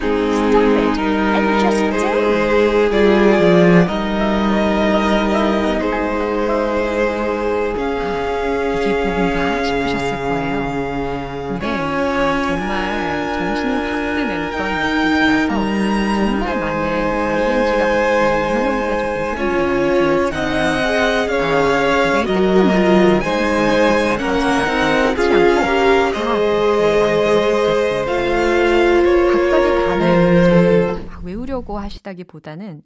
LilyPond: <<
  \new Staff \with { instrumentName = "violin" } { \time 4/4 \tempo 4 = 62 gis'4 ais'4 c''4 d''4 | dis''2 c''2 | f''1 | gis''2. g''4 |
ais''4 gis''2.~ | gis''4 fis''4 f''4 dis''4 | gis''4 fis''4 f''4 dis''4~ | dis''4 f''4 cis''4 c''4 | }
  \new Staff \with { instrumentName = "violin" } { \time 4/4 dis'2 gis'2 | ais'2 gis'2~ | gis'1 | cis''4 ais'2.~ |
ais'4 c''2. | cis''4 dis''4 cis''4 ais'4 | c''4 ais'4 gis'8 ais'8 c''4~ | c''2~ c''8 ais'4 a'8 | }
  \new Staff \with { instrumentName = "viola" } { \time 4/4 c'4 dis'2 f'4 | dis'1 | cis'1 | f'2. dis'4~ |
dis'1 | f'4 dis'8 gis'4. fis'8 f'8 | dis'4 cis'8 dis'8 f'8 g'8 gis'4~ | gis'4 f'2. | }
  \new Staff \with { instrumentName = "cello" } { \time 4/4 gis4 g4 gis4 g8 f8 | g2 gis2 | cis'2 cis2 | cis'4 d'2 dis'4 |
g4 gis2. | cis'4 c'4 cis'4 fis4 | gis4 ais8 c'8 cis'4 gis4~ | gis4 a4 ais4 f4 | }
>>